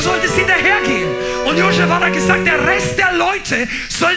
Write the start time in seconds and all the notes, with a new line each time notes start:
0.00 A3 A4 C#5 E5
0.26 G4 B4
0.47 A#3 F#4 C#5 F#5
0.99 B3 D5
1.25 B4
1.48 F3 G#4
1.95 F#3 F#4 A#4 C#5
2.48 B3 B4 D#5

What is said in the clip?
solltest hinterhergehen. Und Josef hat gesagt, der Rest der Leute soll